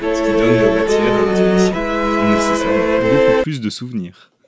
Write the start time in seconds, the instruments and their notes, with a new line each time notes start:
0.00 cello A3, viola E4, violin A4 C#5
0.86 cello G#3, viola F#4, violin D#5
1.28 cello F#3
1.72 cello G#3, viola E4, violin B4 E5
2.59 cello A3, violin C5
3.01 cello C4, violin A4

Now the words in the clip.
Ce qui donne matière à nos émissions. Nécessairement. Beaucoup plus de souvenirs.